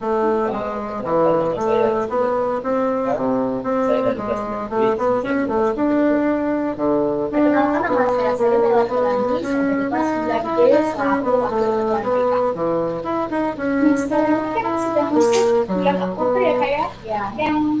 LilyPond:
\new Staff \with { instrumentName = "bassoon" } { \time 4/4 \tempo 4 = 115 a4 gis4 e4 a4 | b4 c'4 c4 c'4 | gis4 a8 b8 cis'8 a8 d'4~ | d'4 d4 d'4 b4 |
ais4 b4 cis'4 dis'4 | e'8 dis'8 cis'8 b8 a4 b4 | e4 e'8 dis'8 cis'4 dis'4 | e'4 ais4 fis4 b4 | }